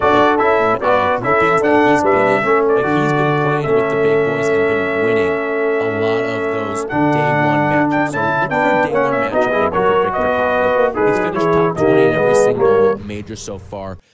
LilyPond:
<<
  \new Staff \with { instrumentName = "trumpet" } { \time 4/4 \tempo 4 = 148 d''4 e''4 d''4 e''4 | fis''4 e''4. d''4.~ | d''4 e''2.~ | e''1~ |
e''4 fis''2~ fis''8 g''8 | a''4 g''4 fis''8 e''8 dis''4 | cis''4 dis''2 b'4 | cis''4 dis''2 cis''4 | }
  \new Staff \with { instrumentName = "horn" } { \time 4/4 a'2 b'4 a'4~ | a'4 b'4 a'2~ | a'1~ | a'1~ |
a'1~ | a'4 b'4 cis''4 fis'8 gis'8 | ais'4 b'2 dis'4 | gis'4 g'4 gis'4 ais'4 | }
  \new Staff \with { instrumentName = "trombone" } { \time 4/4 fis'4 e'4 fis'4 e'4 | d'2 cis'4 fis'4~ | fis'4 cis'2.~ | cis'1~ |
cis'4 d'2. | e'4 d'4 cis'4 dis'8 e'8 | fis'2. gis'4 | e'4 ais4 b4 ais4 | }
  \new Staff \with { instrumentName = "tuba" } { \time 4/4 d'4 cis'4 b4 cis'4 | d'4 g4 a4 d4~ | d4 a2.~ | a1~ |
a4 d2 d'4 | cis'4 b4 ais4 b4 | fis4 b4. ais8 gis8 fis8 | e4 dis4 gis4 g4 | }
>>